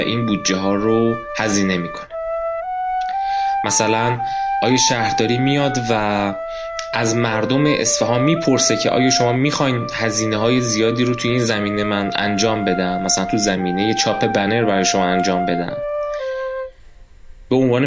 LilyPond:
\new Staff \with { instrumentName = "flute" } { \time 4/4 \tempo 4 = 115 d''1 | e''4 fis''4 g''4 a''4 | g''4 a''8 g''8 fis''2 | e''2 c''4 d''4 |
e''4 f''4 d''2~ | d''2 dis''4 f''4~ | f''2 g''2 | f''2 d''4 c''4 | }